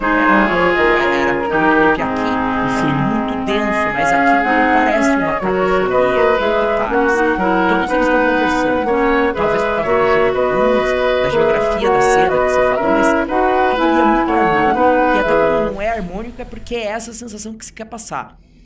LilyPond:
<<
  \new Staff \with { instrumentName = "flute" } { \time 4/4 \tempo 4 = 122 c''4 cis''8 dis''8 ais'2 | gis'2. dis''4 | f''4 fis''4 e''8 dis''8 cis''4 | dis''4 e''4 fis''2~ |
fis''2. e''4~ | e''4 dis''2 e''4 | fis''4 dis''4 e''4 fis''4 | gis''4 fis''2 e''4 | }
  \new Staff \with { instrumentName = "oboe" } { \time 4/4 gis'2. g'4 | dis'2. gis'4~ | gis'2. ais'4 | b'2 fis'4 ais'4 |
b'2 cis''4 b'4 | cis''4 b'2. | cis''4 b'4 ais'4 b'4~ | b'4 cis''4 b'2 | }
  \new Staff \with { instrumentName = "clarinet" } { \time 4/4 dis'4 f'2 dis'4 | c'1 | cis'4 dis'4 cis'4 fis'4~ | fis'4 gis'4 cis'8 dis'8 e'4 |
dis'2 cis'4 gis'4 | fis'2. gis'4 | fis'2 e'4 fis'4 | e'4. dis'16 cis'16 dis'4 gis'4 | }
  \new Staff \with { instrumentName = "bassoon" } { \time 4/4 gis8 g8 f8 dis8 cis4 dis4 | gis,2. gis4 | cis'4 c'4 cis'4 fis4 | b8 ais8 gis4 ais4 fis4 |
b2 ais4 gis4 | ais4 b2 ais8 gis8 | ais4 b4 cis'4 dis'4 | e'4 a4 b4 e4 | }
>>